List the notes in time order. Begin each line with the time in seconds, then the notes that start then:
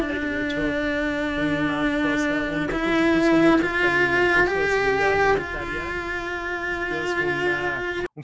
0.00 D4
2.71 E4
3.61 F4
4.47 G4
5.36 F4